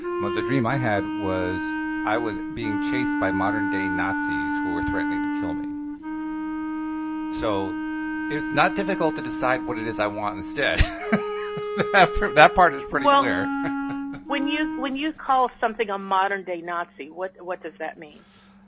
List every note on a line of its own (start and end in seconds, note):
0.00 0.65 F4
0.66 2.58 D#4
2.58 5.97 D4
5.99 10.99 D#4
10.99 12.91 G#4
12.91 14.20 C#4
14.25 14.89 D#4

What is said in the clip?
But the dream I had was I was being chased by modern day Nazis who were threatening to kill me. So it's not difficult to decide what it is I want instead. that, that part is pretty well, clear. when you when you call something a modern day Nazi, what what does that mean?